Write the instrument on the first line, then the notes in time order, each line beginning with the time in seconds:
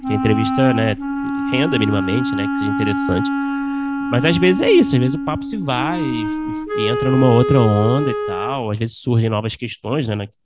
clarinet
0.00 C4
0.97 C#4
5.71 D#4
6.66 G#4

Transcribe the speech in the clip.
que a entrevista, né, renda minimamente, né, que seja interessante. Mas às vezes é isso, às vezes o papo se vai e, e, entra numa outra onda e tal, às vezes surgem novas questões, né,